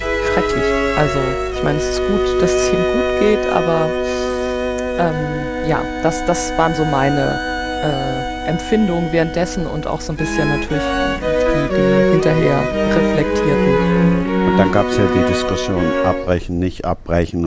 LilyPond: <<
  \new Staff \with { instrumentName = "violin" } { \time 4/4 \tempo 4 = 118 e''2. dis''4~ | dis''1~ | dis''2 fis''2~ | fis''1~ |
fis''1 | gis''4 fis''4 dis''4 cis''4 | dis''2 b'2 | ais'4 dis''2 cis''4 | }
  \new Staff \with { instrumentName = "violin" } { \time 4/4 b'4 cis''2 b'4~ | b'1~ | b'1~ | b'1~ |
b'1~ | b'4 cis''4 b'4 ais'4 | b'4 ais'4 gis'2 | fis'1 | }
  \new Staff \with { instrumentName = "viola" } { \time 4/4 gis'2 fis'2~ | fis'1~ | fis'2 dis'2~ | dis'1~ |
dis'1 | e'4 cis'4 dis'8 e'8 fis'4~ | fis'4 dis'2 cis'4~ | cis'4 b2 cis'4 | }
  \new Staff \with { instrumentName = "cello" } { \time 4/4 e'8 dis'8 cis'4 ais4 b4~ | b1~ | b1~ | b1~ |
b1 | gis4 ais4 b4 fis4 | b,4 g4 gis8 fis8 f4 | fis4 b2 ais4 | }
>>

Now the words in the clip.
schrecklich. Also, ich meine, es ist gut, dass es ihm gut geht, aber ähm, ja, das, das waren so meine, äh, Empfindungen währenddessen und auch so ein bisschen natürlich die, die hinterher reflektierten. Und dann gab es ja die Diskussion abbrechen, nicht abbrechen.